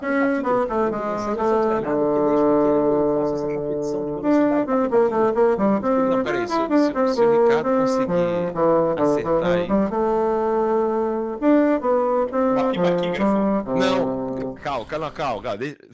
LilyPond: \new Staff \with { instrumentName = "bassoon" } { \time 4/4 \tempo 4 = 132 cis'4 b8 a8 gis4 a4 | d1~ | d4~ d16 d'4 c'8 ais8 a8 ais16~ | ais16 g8 c'4 f'8 e'8 d'8 c'8 ais16~ |
ais8. c'4 f4 e4 d16~ | d16 e8 f8 g8 a2~ a16~ | a4 d'4 b4 c'4 | f4 g4 c2 | }